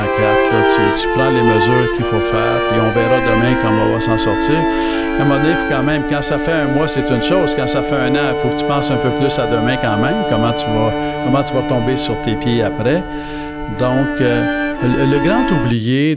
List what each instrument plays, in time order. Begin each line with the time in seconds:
0.00 cello E4, viola G4, violin C5 G5
0.49 violin A#4
0.96 viola F4, cello F4, violin A4 A5
1.97 cello A#3, violin D5 G5
2.94 cello C4, viola E4, violin C5
3.44 violin A#4
3.94 cello C#4, violin A4 A5
4.92 violin G5
5.87 cello D4, viola D4, violin F#5
7.87 cello D3
13.77 cello D4
14.24 violin G5
14.75 cello C#4, viola E4, violin A5